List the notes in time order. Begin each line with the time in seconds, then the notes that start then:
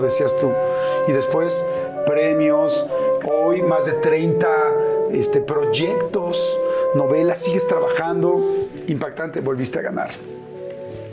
0.00 C5
1.95 D5
2.89 C5
3.27 D5
3.58 C5
3.88 A#4
4.19 A4
5.14 G#4
5.51 A4
5.79 B4
6.12 C5
7.40 B4
8.06 G4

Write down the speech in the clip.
Decías tú. Y después, premios, hoy más de 30 este, proyectos, novelas, sigues trabajando, impactante, volviste a ganar.